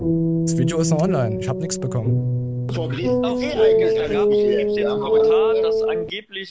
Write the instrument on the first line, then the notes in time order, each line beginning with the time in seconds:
tuba
0.00 E3
1.01 F#3
2.04 B2
3.03 B3
3.55 A3
4.06 G#3
5.06 A3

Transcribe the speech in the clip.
Das Video ist noch online. Ich habe nichts bekommen. Vor Gericht ist eh eigentlich da alles gab, geklärt. gibt's Wir jetzt einen Kommentar, dass angeblich,